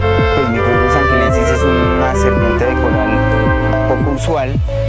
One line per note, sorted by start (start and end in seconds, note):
0.00 0.53 A3
0.00 0.51 A4
0.00 0.51 C5
0.00 1.05 F5
0.53 1.08 B3
0.53 1.32 G4
0.53 1.32 D5
1.07 1.58 C4
1.07 1.56 E5
1.32 1.44 A4
1.32 2.11 C5
1.44 1.57 A#4
1.56 2.10 F3
1.56 2.10 A4
1.56 2.61 D5
2.10 2.62 G3
2.10 2.36 G4
2.10 2.59 B4
2.36 2.62 F4
2.59 4.18 C3
2.59 4.18 D#4
2.59 4.17 G4
2.59 4.18 C5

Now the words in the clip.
pues Micrurus angilensis es una serpiente de coral poco usual